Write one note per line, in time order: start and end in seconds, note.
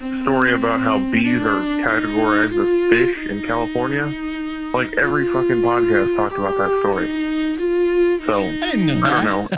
0.00 1.23 C4
1.23 1.87 D4
1.87 2.50 D#4
2.50 3.13 F4
3.16 5.02 D#4
5.02 6.28 F4
6.30 6.93 G4
6.93 7.56 D#4
7.58 8.19 F4
8.19 9.45 D#4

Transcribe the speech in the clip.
story about how bees are categorized as fish in California. Like every fucking podcast talked about that story. So I didn't know. I don't know.